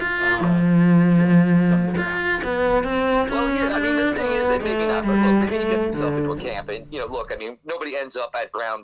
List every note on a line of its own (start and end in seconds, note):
0.00 0.40 F4
0.40 1.95 F3
1.97 2.41 F4
2.43 2.83 B3
2.83 3.27 C4
3.28 3.71 C#4
3.71 4.16 D4
4.16 4.60 B3
4.60 5.03 A3
5.03 5.47 G3
5.50 5.93 A3
5.93 6.37 D3